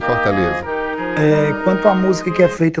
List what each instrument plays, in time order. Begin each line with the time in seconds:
0.00 bassoon D#3, clarinet A#3, oboe G4, flute D#5
0.30 bassoon F3, oboe G#4
0.61 bassoon D#3, clarinet D#4, oboe G4, flute A#4
0.96 bassoon F3, oboe G#4
1.28 bassoon G3, oboe A#4, flute D#5
1.61 bassoon D#3
1.94 bassoon G#3
2.25 clarinet G#4, oboe C5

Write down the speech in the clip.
Fortaleza? É, quanto à música que é feita